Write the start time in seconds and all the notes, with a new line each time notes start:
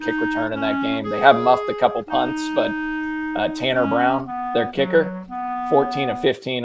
0.00 D#4
0.52 C#4
1.01 G#4
2.07 D#4
3.70 C#4
4.24 B3
4.73 F#3
5.28 B3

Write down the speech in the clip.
kick return in that game. They have muffed a couple punts, but uh, Tanner Brown, their kicker, 14 of 15